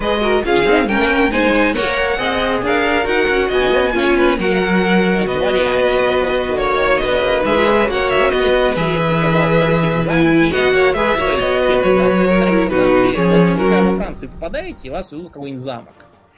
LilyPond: <<
  \new Staff \with { instrumentName = "violin" } { \time 4/4 \tempo 4 = 137 dis''4 f''4 g''4 gis''4 | fis''2 f''4 fis''4 | gis''2 fis''2 | dis''2. cis''4 |
dis''4 e''4 fis''8 e''8 dis''4 | e''2. gis''4 | fis''4 e''4 dis''4 cis''4~ | cis''4 b'4 cis''4 ais'4 | }
  \new Staff \with { instrumentName = "violin" } { \time 4/4 b'8 ais'8 gis'4 ais'4 c''4 | cis''4 dis''4 ais'2 | dis''4 cis''8 b'8 ais'2 | b'2. cis''4 |
b'2 cis''4 b'4~ | b'1 | dis''8 cis''8 b'8 cis''4 b'4. | ais'4 fis'4 gis'4 fis'4 | }
  \new Staff \with { instrumentName = "viola" } { \time 4/4 gis'8 fis'8 f'8 dis'8 cis'4 dis'4 | ais'4 gis'2 fis'4~ | fis'4 f'4 fis'2~ | fis'1~ |
fis'4 gis'4 fis'2 | gis'2. e'4 | fis'4 gis'8 fis'2~ fis'8~ | fis'8 e'8 dis'4 cis'2 | }
  \new Staff \with { instrumentName = "cello" } { \time 4/4 gis4 cis'8 c'8 ais4 gis4 | ais4 c'4 d'4 dis'8 cis'8 | b4 cis'4 fis2 | b2. ais4 |
b8 ais8 gis4 ais4 b4 | e1 | b8 ais8 gis8 ais8 b4 fis4~ | fis4 b,4 f4 fis4 | }
>>